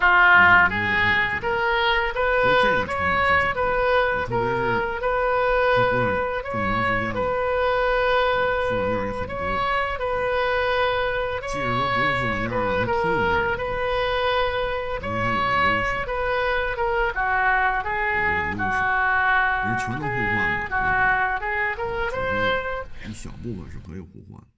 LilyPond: \new Staff \with { instrumentName = "oboe" } { \time 4/4 \tempo 4 = 84 f'4 gis'4 ais'4 b'4 | cis''4 b'4 ais'4 b'4~ | b'4 cis''4 b'2~ | b'4 cis''4 b'2 |
cis''4. b'8 ais'4 b'4~ | b'4 cis''4. b'4 ais'8 | fis'4 gis'4 fis'2 | gis'4 fis'4 gis'8 ais'8 c''4 | }